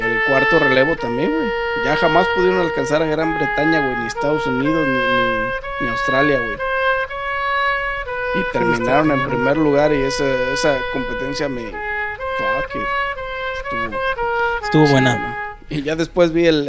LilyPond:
\new Staff \with { instrumentName = "oboe" } { \time 4/4 \tempo 4 = 123 a'2 ais'2~ | ais'2~ ais'8 gis'4.~ | gis'8 ais'4 c''2 cis''8~ | cis''4. c''4 cis''4.~ |
cis''8 b'4 ais'8 b'8 cis''8 ais'8 b'8~ | b'1 | gis'4 c''4 cis''4 c''4 | cis''8 c''8 ais'4 gis'2 | }